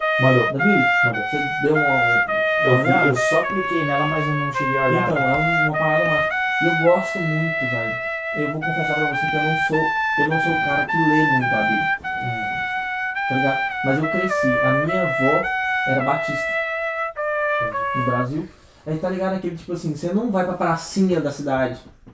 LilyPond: \new Staff \with { instrumentName = "trumpet" } { \time 4/4 \tempo 4 = 105 dis''4 f''4 fis''4 f''4 | dis''4 f''8 dis''8 cis''2 | c''4 f''4 dis''4 fis''4 | e''2. fis''4 |
g''4 a''4 g''4 a''4 | g''4 fis''2 g''4 | fis''8 e''8 d''4 e''4 fis''4 | e''2 d''4 cis''4 | }